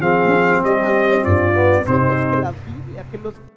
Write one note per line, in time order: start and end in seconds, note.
0.00 0.61 F3
0.00 1.53 C4
0.00 0.61 G#4
0.00 0.62 F5
0.63 1.25 G3
0.63 1.22 G4
0.63 1.24 D#5
1.22 1.86 G2
1.22 1.83 F4
1.22 1.85 D5
1.53 1.84 B3
1.84 2.48 C3
1.84 2.45 C4
1.84 2.49 D#4
1.84 2.47 C5